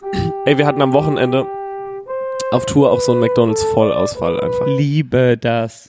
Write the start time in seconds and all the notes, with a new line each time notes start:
0.01 G4
2.06 C5
2.77 B4
3.45 A4
3.79 D5
4.15 B4